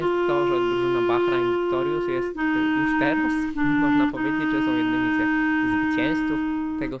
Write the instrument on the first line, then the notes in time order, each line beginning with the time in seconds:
clarinet
0.00 F4
2.34 D#4
3.53 D4
4.13 D#4